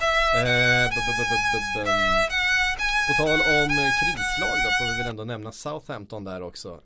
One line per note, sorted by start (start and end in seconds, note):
0.00 0.45 E5
0.45 0.90 F#5
0.90 1.84 G#5
1.85 2.29 E5
2.29 2.76 F#5
2.78 3.25 G#5
3.26 3.68 F#5
3.68 4.15 G#5
4.16 5.10 F#5